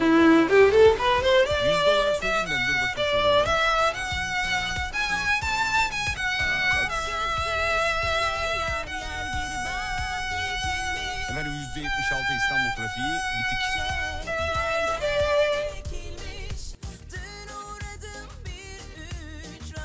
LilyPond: \new Staff \with { instrumentName = "violin" } { \time 4/4 \tempo 4 = 122 e'4 g'8 a'8 b'8 c''8 d''4~ | d''8 e''8 fis''4 d''4 e''4 | fis''2 gis''4 a''4 | gis''8 fis''4. e''2~ |
e''2 fis''2~ | fis''1 | g''2 fis''2~ | fis''4 e''4. d''4. | }